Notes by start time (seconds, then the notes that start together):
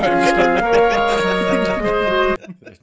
0.00 C#4 F4 G#4 F5
0.35 C4
0.59 A#3 A#4 C#5
0.91 G#3
1.21 F#3 D#5
1.77 G#3 G#4 C5
2.07 F#4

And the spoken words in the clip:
halben Stunde Vielleicht